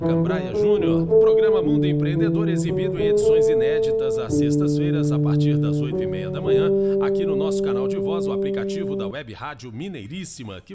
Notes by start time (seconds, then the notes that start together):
0.00 E3
0.27 F#3
0.52 G#3
0.79 E3
1.08 A3
1.62 D3
2.14 E3
2.68 F#3
2.97 G#3
3.21 A3
4.29 D3
5.91 F#3
6.45 G3